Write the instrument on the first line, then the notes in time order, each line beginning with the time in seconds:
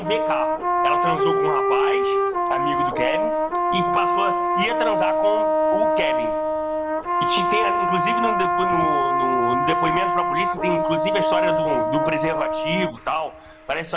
trombone
0.00 D#4
0.60 F4
1.17 G4
2.33 F4
2.95 D#4
3.50 F4
4.68 D#4
7.03 F4
10.58 D#4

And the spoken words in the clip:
o VK. Ela transou com um rapaz, amigo do Kevin, e passou, ia transar com o Kevin. E tem, inclusive, no, no, no, no depoimento para a polícia, tem inclusive a história do, do preservativo tal. Parece que